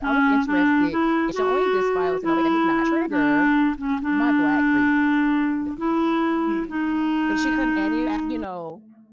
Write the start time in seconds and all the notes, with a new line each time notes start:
0.02 C#4
0.45 D4
0.90 E4
1.33 F#4
2.21 E4
3.09 D4
3.77 C#4
4.01 D4
5.77 E4
6.68 D#4